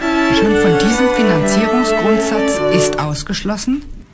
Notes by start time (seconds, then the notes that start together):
0.00 C#4 E4 E5 A5
0.35 A4
0.46 D4 F#5
0.70 C#4
0.91 B3 B4
1.16 A3
1.40 G3 E5
1.60 A3 A4
2.11 C#4
2.33 D5
2.54 D3 F#4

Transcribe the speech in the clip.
Schon von diesem Finanzierungsgrundsatz ist ausgeschlossen,